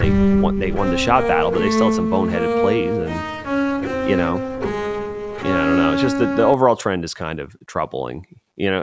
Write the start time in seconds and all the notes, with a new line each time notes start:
0.01 G3
0.78 C4
1.14 A#3
1.56 A3
2.31 A#3
3.07 D#4
3.44 C#4
3.85 C4
4.64 G#3
5.41 C#4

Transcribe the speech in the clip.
they won, they won the shot battle but they still had some boneheaded plays and you know yeah i don't know. It's just that the overall trend is kind of troubling you know?